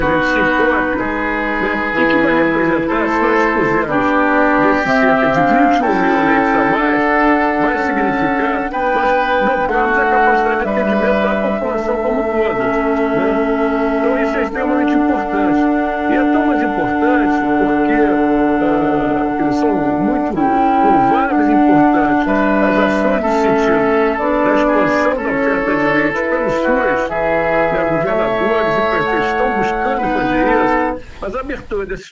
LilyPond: <<
  \new Staff \with { instrumentName = "flute" } { \time 4/4 \tempo 4 = 62 b'2. c''4 | d''4 e''8 f''8 g''4 fis''4~ | fis''4 g''4 fis''4 e''4~ | e''2. fis''4~ |
fis''1~ | fis''4 g''4 fis''4 e''4~ | e''4 d''4 cis''4 b'4 | e''2 fis''2 | }
  \new Staff \with { instrumentName = "oboe" } { \time 4/4 fis'4 gis'2 a'4 | g'2 a'2~ | a'4 b'4 fis'4 b'4 | a'1~ |
a'1~ | a'2. b'4 | a'4. gis'8 a'4. fis'8 | gis'4 cis''2 b'8 a'8 | }
  \new Staff \with { instrumentName = "clarinet" } { \time 4/4 dis'2 e'2 | d'4 c'8 d'8 e'4 d'4~ | d'1~ | d'4 cis'2 d'4~ |
d'1~ | d'4 e'4 d'2 | cis'4 d'4 e'2~ | e'2. dis'4 | }
  \new Staff \with { instrumentName = "bassoon" } { \time 4/4 b4 gis4 e4 a4 | b4 c'4 cis'4 d'4 | cis'4 b4 a4 g4 | a2. d'4~ |
d'2 d2 | d'4 cis'4 d'4 g4 | a4 b4 cis'8 d'8 e'4 | e4 a2 b4 | }
>>